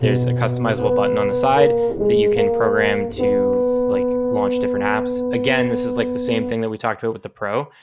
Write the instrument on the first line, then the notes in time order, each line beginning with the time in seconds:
tuba
0.01 B2
0.77 B3
1.54 A#3
1.98 G#3
2.35 A#3
3.18 B3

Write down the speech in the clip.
There's a customizable button on the side that you can program to like launch different apps. Again, this is like the same thing that we talked about with the Pro.